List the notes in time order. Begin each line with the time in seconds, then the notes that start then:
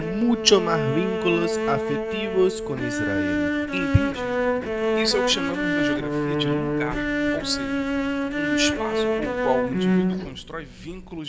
0.00 A3
2.79 D4
3.68 C#4
4.15 B3
4.65 A3
5.10 B3
5.33 C#4
5.54 D4
5.99 D3
6.93 D4
7.40 C#4
8.31 D4
8.76 A3
9.25 B3
9.73 F#3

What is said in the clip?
muito mais vínculos afetivos com Israel. Entendi. Isso é o que chamamos na geografia de lugar, ou seja, um espaço com o qual o indivíduo constrói vínculos